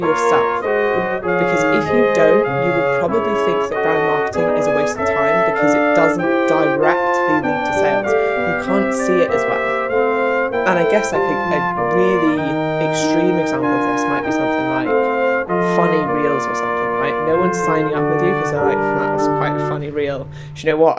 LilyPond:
<<
  \new Staff \with { instrumentName = "trumpet" } { \time 4/4 \tempo 4 = 97 cis''4 dis''4 f''4 dis''4 | f''4 cis''4 dis''4 gis''16 dis'16 gis''8 | e''4 f''4 g''4 a''4 | g''4 f''4 e''8 d''8 e''4 |
f''4 g''4 a''4 d''4 | g''2 gis''4 g''4 | f''4 dis''4 d''2 | c''4 d''4 ais'4 a'4 | }
  \new Staff \with { instrumentName = "horn" } { \time 4/4 ais'4 c''4 cis''4 c''4 | cis''4 gis'4 a'4 d''4 | e''4 d''4 c''2 | d''2 c''2~ |
c''2. ais'4~ | ais'1 | c''4 a'4 ais'2 | a'2~ a'8 g'4 fis'8 | }
  \new Staff \with { instrumentName = "trombone" } { \time 4/4 f'4 fis'4 gis'2~ | gis'4 e'4 fis'4 gis'4 | a'2 g'4 f'4 | d'4 g'2. |
c'4 e'4 f'2 | dis'2 f'4 dis'4 | c'4 f'2.~ | f'4 fis'4 d'2 | }
  \new Staff \with { instrumentName = "tuba" } { \time 4/4 ais4 gis8 fis8 f8 dis8 gis4 | cis4 cis'2 b4 | cis'4 d'4 e'4 f'4 | b8 g8 a8 b8 c'4 ais4 |
a4 ais8 a8 g8 f8 ais4 | dis4 dis'4 d'4 dis'4 | a4 f4 ais2 | f8 dis8 d4 g4 d4 | }
>>